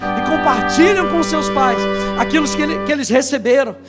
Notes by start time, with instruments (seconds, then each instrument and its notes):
0.00 bassoon G2, clarinet B3, oboe G4, flute D5
0.97 bassoon G3, clarinet G4, oboe B4